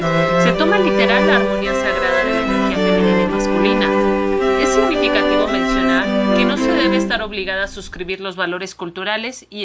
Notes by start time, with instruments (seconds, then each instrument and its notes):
0.00 cello E3, viola G4, violin C5 E5
0.29 cello F3
0.53 cello G3, violin B4 D5
1.63 cello C4, violin C5 E5
1.94 cello B3
2.21 cello A3, viola C4
2.45 cello G3, violin B4
2.73 cello F#3, viola D4, violin A4 D5
3.01 violin C5
3.28 cello G3, violin G4 B4
4.38 cello C4, viola C4, violin E5
4.92 cello B3, viola D4, violin D5
5.46 cello C4, viola C4, violin E5
6.00 cello G3, viola B3, violin D5
6.27 violin F4
6.54 cello A3, viola C4, violin E4 C5
6.81 cello G3, viola E4